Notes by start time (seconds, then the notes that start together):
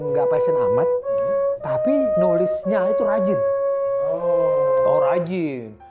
0.00 B4
1.02 C#5
1.60 D#5
2.63 C#5
4.19 C5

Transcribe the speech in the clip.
nggak passion amat, tapi nulisnya itu rajin. Oh. Oh rajin